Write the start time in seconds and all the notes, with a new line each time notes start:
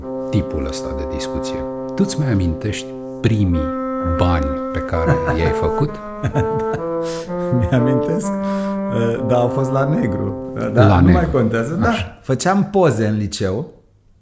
0.00 C3
3.50 C4
4.93 B3
5.37 A3
5.86 G#3
6.31 A3
6.75 E3
7.26 F3
7.73 D3
8.21 G3
9.13 C3